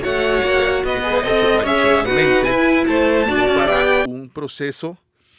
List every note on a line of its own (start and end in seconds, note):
0.00 0.42 A3
0.00 1.01 F#4
0.00 0.83 C#5
0.00 0.84 F#5
0.42 0.83 A#3
0.84 1.24 B3
0.84 1.22 B4
0.84 1.66 D#5
1.03 1.23 G#4
1.22 1.63 C4
1.22 1.65 A4
1.22 1.63 D#5
1.63 2.04 C#4
1.63 2.06 G#4
1.63 2.03 C#5
1.63 2.04 E5
2.04 2.46 D#4
2.04 2.45 F#4
2.04 2.85 B4
2.04 2.43 F#5
2.43 3.26 E4
2.43 2.86 E4
2.43 2.84 G#5
2.86 3.28 A3
2.86 3.27 C5
2.86 3.67 A5
3.27 3.47 D4
3.27 3.65 F#4
3.27 4.05 D5
3.47 3.68 C#4
3.65 4.05 B3
3.65 4.05 G4
3.65 4.05 G5